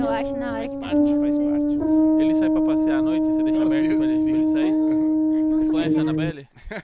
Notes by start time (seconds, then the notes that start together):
0.00 C#4
0.90 D4
1.80 D#4
5.82 D#3